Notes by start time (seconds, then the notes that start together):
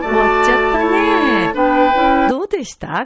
0.00 A3 F#4 D5 A5
0.76 E4 C#5
1.52 B3 D4 B4 G5
1.94 C#4 E4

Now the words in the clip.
終わっちゃったね。どうでした？